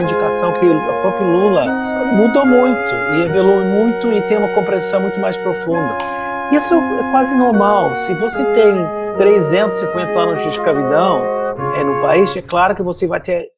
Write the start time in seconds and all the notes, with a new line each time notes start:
0.00 G#3 F4 C5 G#5
0.82 A#3 C#5
1.63 C4 D#4 D#5 F#5
2.44 C#4 G#4 C#5 F5
3.25 F#3 A#4 F#5
5.68 C#4 F4 G#5
6.70 C4
7.50 A#3 F#4 F#5
8.32 G#3 G#4 F5
8.75 D#5
9.12 F#3 A#4
9.93 G#3 G#4
10.34 F#4
10.56 F4
10.74 F#4 C5
11.55 C#3 F4 G#4 C#5